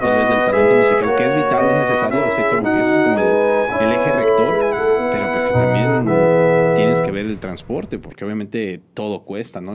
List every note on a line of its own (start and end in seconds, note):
0.00 0.53 B3
0.00 0.51 F#4
0.00 1.05 B4
0.00 0.52 D#5
0.51 1.04 G#3
0.51 1.04 G#4
0.51 1.02 E5
1.02 1.57 A#3
1.02 2.11 F#4
1.02 1.54 C#5
1.02 1.84 C#5
1.56 2.09 B3
1.56 2.09 D#5
1.87 2.13 B4
2.09 2.62 C#4
2.09 2.62 E4
2.09 2.36 A#4
2.09 2.62 E5
2.36 2.63 G#4
2.62 3.14 D#4
2.62 3.68 D#4
2.62 3.17 F#4
2.62 3.17 F#5
3.14 3.67 G#3
3.14 3.69 B4
3.14 4.22 G#5
3.69 3.93 C#4
3.69 5.52 E4
3.69 4.46 C#5
3.93 4.19 B3
4.21 4.47 A3
4.21 4.61 B5
4.46 4.76 G#3
4.46 4.73 B4
4.61 4.72 G#5
4.72 4.98 A3
4.72 6.03 F#5
4.78 4.99 A4
4.98 5.50 B3
4.98 5.78 B4
5.52 6.01 B2
5.52 6.05 D#4
5.80 6.03 A4
6.01 7.07 E3
6.01 7.12 B3
6.01 7.09 G#4
6.01 7.11 E5